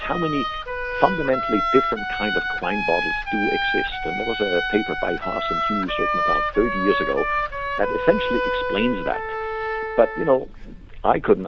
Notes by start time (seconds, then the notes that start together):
0.00 D#5
0.66 B4
1.32 E5
1.96 F#5
2.62 G#5
3.25 G5
3.91 F#5
5.21 E5
5.87 D5
6.53 C#5
7.15 D5
7.51 C#5
7.81 B4
9.12 A4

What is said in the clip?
how many fundamentally different kind of Klein bottles do exist. And there was a paper by Hass and Hughes written about 30 years ago that essentially explains that. But, you know, I couldn't